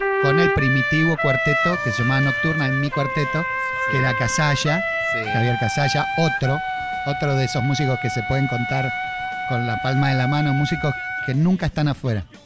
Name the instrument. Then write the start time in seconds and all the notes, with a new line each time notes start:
trumpet
0.00 G4
0.57 D5
1.17 E5
1.72 D5
2.91 C5
4.65 E5
5.24 G5
6.43 F#5